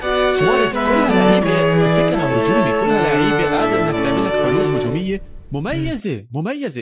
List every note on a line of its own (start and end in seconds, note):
0.00 0.36 B3
0.00 0.71 F#4
0.00 0.37 D5
0.00 0.72 F#5
0.39 0.71 A3
0.39 0.73 C#5
0.71 1.06 G#3
0.71 1.41 B3
0.71 1.06 B4
0.71 1.09 E5
1.06 1.42 F#3
1.06 1.42 A4
1.06 1.42 D5
1.41 2.14 E3
1.41 2.84 E4
1.41 2.13 G#4
1.41 1.78 C#5
1.79 2.15 D5
2.13 2.85 A3
2.13 4.99 A4
2.13 2.89 C#5
2.85 3.56 D3
2.85 3.92 D4
2.85 3.57 F#5
3.56 4.28 A2
3.56 3.91 E5
3.91 4.29 C#4
3.91 4.98 D5
4.28 4.99 D3
4.28 5.00 F#4